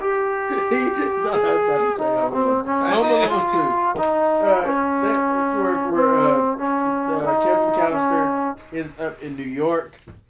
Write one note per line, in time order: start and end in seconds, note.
0.00 1.32 G4
1.32 1.98 G#4
1.98 2.31 D#4
2.33 2.64 C4
2.64 2.97 C#4
3.00 3.29 D#4
3.29 3.95 F4
3.97 4.63 D#4
4.64 5.93 C#4
5.93 6.57 C4
6.57 7.23 C#4
7.25 7.90 D#4
7.90 8.56 C#4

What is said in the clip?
he thought I was about to say Home Alone. Home. Alone Two. Uh, that where where uh, uh, Kevin McAllister ends up in New York.